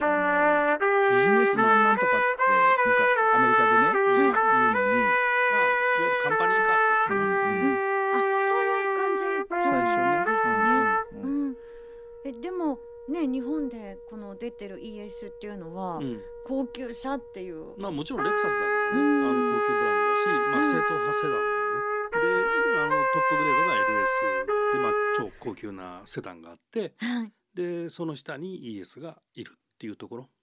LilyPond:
\new Staff \with { instrumentName = "trumpet" } { \time 4/4 \tempo 4 = 76 d'4 g'4 a'8 b'8 c''8 b'8 | a'4 g'8 a'8 b'2 | a'4 g'2. | f'4 a'4 ais'2~ |
ais'1~ | ais'2. gis'4~ | gis'1 | ais'4 c''2 gis'4 | }